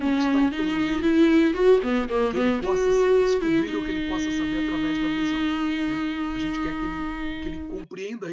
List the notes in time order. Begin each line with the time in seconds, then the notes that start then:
0.00 C#4
0.51 D#4
1.02 E4
1.54 F#4
1.82 B3
2.09 A#3
2.34 B3
2.63 F#4
3.41 E4
3.66 D#4